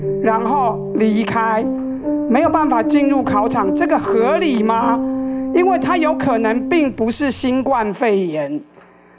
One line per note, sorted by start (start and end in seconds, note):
0.00 1.60 G3
1.60 2.00 C4
2.03 2.43 D4
2.44 2.82 D#4
2.82 3.22 D4
3.24 3.63 C4
3.63 4.03 D4
4.04 4.80 G3
4.80 6.81 C4